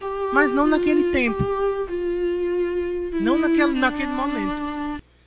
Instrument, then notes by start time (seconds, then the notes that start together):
viola
0.01 G4
0.62 F4
1.25 G4
1.88 F4
3.12 E4
3.74 D4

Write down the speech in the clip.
mas não naquele tempo. Não naquele, naquele momento.